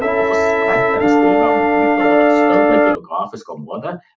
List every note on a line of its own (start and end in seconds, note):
0.00 0.98 C#4
0.00 1.01 E4
0.00 1.97 A4
0.00 0.99 E5
0.99 2.95 D4
0.99 1.99 D4
0.99 2.95 F5
1.99 2.95 A4
1.99 2.95 D5